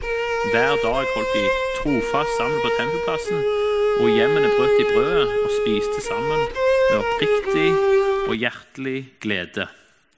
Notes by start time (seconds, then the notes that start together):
0.01 A#4
0.92 C5
1.85 A#4
3.24 G#4
6.03 A#4
6.54 C5
6.99 A#4
7.20 G#4
7.44 G4